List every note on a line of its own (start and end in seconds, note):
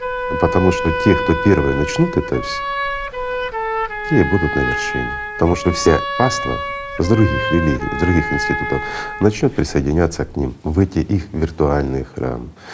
0.00 2.32 B4
2.32 3.10 C#5
3.12 3.51 B4
3.52 3.89 A4
3.89 5.44 G#4
5.45 7.01 C#5
7.02 7.79 C5
7.79 9.35 G#4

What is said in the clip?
Потому что те, кто первые начнут это все, те будут на вершине. Потому что вся паства с других религий, с других институтов начнет присоединяться к ним в эти их виртуальные храмы.